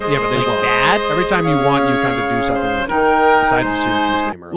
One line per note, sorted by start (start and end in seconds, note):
0.00 1.43 G#3
0.00 2.87 G#4
0.00 1.42 C5
0.00 1.42 D#5
1.42 2.16 C#4
1.42 2.51 C#5
1.42 2.87 F5
2.16 2.88 C#3
2.54 2.88 C5
2.87 3.62 D#3
2.87 4.32 D#4
2.87 3.60 A#4
2.87 3.61 G5
3.60 4.33 G#3
3.60 4.33 C5
3.60 4.33 G#5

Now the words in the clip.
Yeah, but they like won't. bad. Every time you want UConn to do something they don't. Besides the Syracuse game earlier.